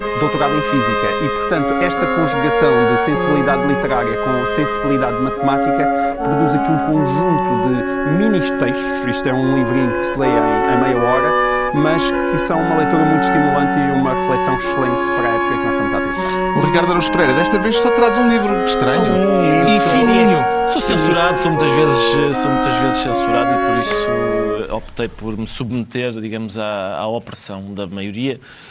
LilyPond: <<
  \new Staff \with { instrumentName = "flute" } { \time 4/4 \tempo 4 = 78 dis''2 f''4. fis''8 | gis''4 dis''2 f''4 | fis''4 a''4 gis''2~ | gis''4~ gis''16 fis''4 gis''4.~ gis''16~ |
gis''16 fis''2 a''8. gis''4~ | gis''4 ais''4 gis''4 fis''4~ | fis''4 f''4 fis''4 gis''4~ | gis''4 fis''4 f''4 dis''4 | }
  \new Staff \with { instrumentName = "oboe" } { \time 4/4 c''2 cis''2~ | cis''4 c''2 cis''4~ | cis''1~ | cis''8. b'8 a'4 d''4 cis''8 b'16~ |
b'16 a'2 cis''4.~ cis''16~ | cis''2 c''4 cis''4 | dis''4 cis''2 c''4 | cis''4 dis''4 cis''2 | }
  \new Staff \with { instrumentName = "clarinet" } { \time 4/4 gis'2. ais'4 | gis'1 | cis'4 fis'2.~ | fis'16 f'4 fis'2 f'8.~ |
f'16 cis'2 fis'8. f'4~ | f'4 fis'8 f'8 dis'4 ais'4 | gis'2 ais'4 gis'8 fis'8 | f'4 dis'4 f'8 fis'8 gis'4 | }
  \new Staff \with { instrumentName = "bassoon" } { \time 4/4 gis2 cis'8 c'8 ais4 | f8 fis8 gis2 cis'4 | a8 gis8 fis4 cis'2~ | cis'16 cis4 d'8 cis'8 b4 cis'8.~ |
cis'16 fis2~ fis8. cis4 | cis'4 fis4 gis4 ais4 | c'4 cis'4 ais4 f'4 | ais4 c'4 cis'4 gis4 | }
>>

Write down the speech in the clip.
doutorado em Física. E, portanto, esta conjugação de sensibilidade literária com sensibilidade matemática produz aqui um conjunto de mini-textos. Isto é um livrinho que se lê em, em meia hora, mas que são uma leitura muito estimulante e uma reflexão excelente para a época que nós estamos a atravessar. O Ricardo Araújo Pereira, desta vez só traz um livro estranho Um, e fininho. Sou censurado, sou muitas vezes, eh, sou muitas vezes censurado e por isso eh, optei por me submeter, digamos, à, à opressão da maioria.